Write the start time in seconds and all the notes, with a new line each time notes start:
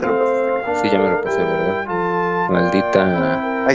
0.00 A3 C4 C5 F5
0.64 A#3 D4 A#4
0.94 A3
1.23 G3 E4 G5
1.85 F3 F4 A4 A5
2.49 A#3 D5 G5
3.10 C4 E4 C5
3.42 A#4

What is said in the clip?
te lo pasaste, creo. Sí, ya me lo pasé, ¿verdad? Maldita Ahí